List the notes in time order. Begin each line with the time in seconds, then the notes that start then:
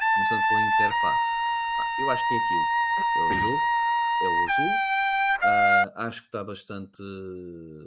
0.00 A5
0.90 A#5
4.47 G5
5.41 F5